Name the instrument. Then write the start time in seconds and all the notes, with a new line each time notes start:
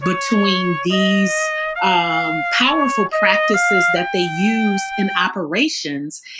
trumpet
0.01 C#5
0.89 D#5
1.75 F5
2.65 C#5
3.11 D#5
3.53 F5
3.95 G5